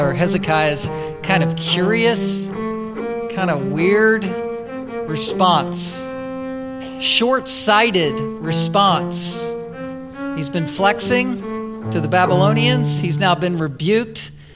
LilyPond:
\new Staff \with { instrumentName = "double bass" } { \time 4/4 \tempo 4 = 142 f8 g8 gis4 dis4 e4 | f4 g4 a4 ais4 | f8 g8 a4 ais4 c'8 ais8 | a8 g8 f4 c'2~ |
c'2. a4 | e4 f4 ais4 c'4 | cis'4 d'8 ais8 g4 a4 | a,4 d2. | }